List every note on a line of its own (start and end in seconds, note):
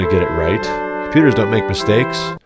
0.00 0.31 A3
0.00 0.59 E4
0.00 1.17 A4
0.00 1.17 C5
0.31 0.59 G3
0.59 1.19 F#3
0.59 1.77 D4
1.17 1.78 G3
1.17 2.36 G4
1.17 1.76 B4
1.77 2.37 E3
1.77 2.36 E4
1.77 2.37 C5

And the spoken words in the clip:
to get it right. Computers don't make mistakes.